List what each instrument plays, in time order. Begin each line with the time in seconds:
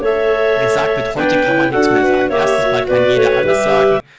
0.00 tuba A3, viola A4, clarinet C#5 E5
1.15 tuba B3, viola D4, clarinet B4 G5
1.44 tuba C#4, viola E4
1.71 tuba D4, viola F#4, clarinet A4 F#5
2.02 clarinet B4
2.29 tuba A#3, viola G4, clarinet C#5 E5
2.61 viola F#4
2.87 tuba B3, clarinet B4 D5
3.14 tuba A3, clarinet C#5
3.43 tuba G3, viola G4, clarinet E5